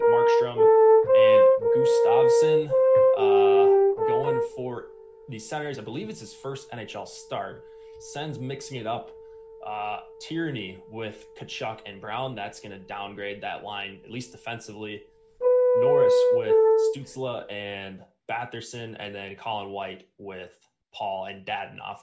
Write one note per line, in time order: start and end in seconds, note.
0.00 0.51 A#4
0.56 1.05 A4
1.05 1.59 C5
1.61 2.67 A#4
2.69 3.17 C5
3.17 3.96 G4
3.97 4.24 A4
4.24 4.51 A#4
4.51 15.39 A4
15.41 16.46 B4
16.46 16.99 A4